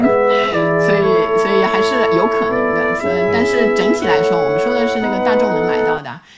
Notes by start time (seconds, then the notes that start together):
0.00 G#3 B3 E5
0.51 E3 E4 G#4 D5
1.01 A3 A4 C#5
2.49 B3 D5
3.00 C#4 G#4 E5
3.52 B3
4.00 A3 C#5 F#5
5.00 B3 D#4 B4
5.50 A4